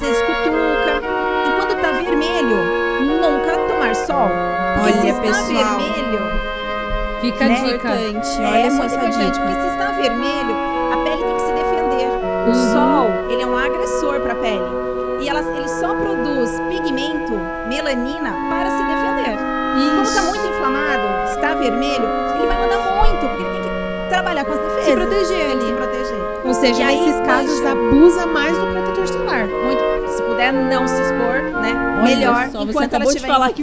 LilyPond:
<<
  \new Staff \with { instrumentName = "flute" } { \time 4/4 \tempo 4 = 59 f''4 fis''4 gis''4 fis''4 | f''4 dis''2. | f''2 gis''4 fis''4 | e''4 dis''2 gis''4~ |
gis''2 a''4 gis''4~ | gis''8 fis''8 f''2 dis''4~ | dis''2 f''4 cis''4~ | cis''4 dis''8 cis''8 c''4 ais'4 | }
  \new Staff \with { instrumentName = "oboe" } { \time 4/4 cis''8 c''8 ais'8. c''16 cis''4. c''8 | cis''4 c''2. | cis''1 | ais'4 b'2.~ |
b'2 cis''4 dis''4 | c''4 cis''2. | c''2. ais'4~ | ais'4 c''8 ais'8 a'4 f'4 | }
  \new Staff \with { instrumentName = "clarinet" } { \time 4/4 ais'8 gis'8 fis'4 f'4 fis'4 | gis'1~ | gis'2 e'4 fis'4~ | fis'2. e'4~ |
e'2. dis'4 | gis'2 ais'2 | gis'2 f'2 | fis'2 c'8 cis'16 dis'16 cis'4 | }
  \new Staff \with { instrumentName = "bassoon" } { \time 4/4 ais4 dis'4 ais4 dis4 | f8 fis8 gis2. | cis'2~ cis'8 b8 ais4 | fis4 b4 b,4 e4~ |
e4 e'4 cis'4 c'4 | gis4 cis'8 c'8 ais8 gis8 fis4 | gis2 a4 ais8 gis8 | fis8 f8 dis4 f4 ais,4 | }
>>